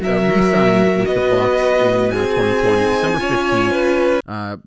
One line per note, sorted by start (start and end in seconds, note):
0.00 1.05 F#3
0.00 2.63 F#4
0.00 1.08 A#4
0.00 1.05 E5
1.05 2.13 B3
1.05 2.12 B4
1.05 2.10 D#5
2.10 3.19 C4
2.10 3.17 G#4
2.10 4.21 G#5
2.63 3.16 D#4
3.17 4.21 C#4
3.17 4.21 F4
3.17 3.71 C#5
3.71 4.21 B4